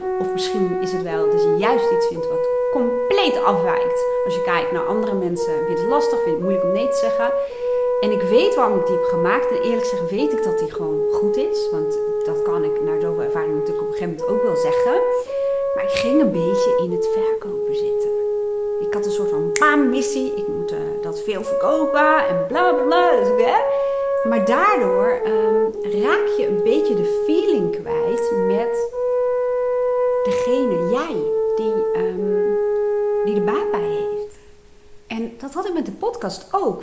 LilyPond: \new Staff \with { instrumentName = "horn" } { \time 4/4 \tempo 4 = 56 fis'4 gis'8 ais'8 b'2~ | b'4 ais'4 cis''4 b'4~ | b'4. a'8 gis'2~ | gis'4~ gis'16 b'4 cis''4 b'8 a'16~ |
a'16 gis'2.~ gis'8. | cis''4 b'4 cis''4 b'8 a'8 | gis'2 ais'4 b'4~ | b'4 a'4 gis'2 | }